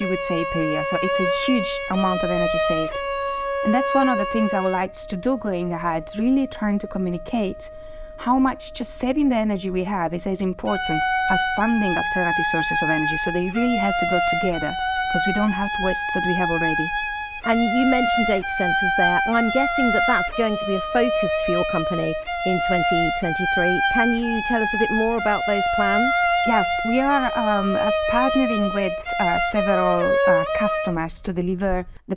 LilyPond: \new Staff \with { instrumentName = "violin" } { \time 4/4 \tempo 4 = 62 cis''2 dis''4 cis''4~ | cis''4 dis''2.~ | dis''2. fis''4 | gis''2 f''4 fis''4 |
gis''2 f''4 g''4 | f''4 dis''2 f''4 | g''4 gis''4 f''2 | dis''2 f''8 dis''8 cis''8 dis''8 | }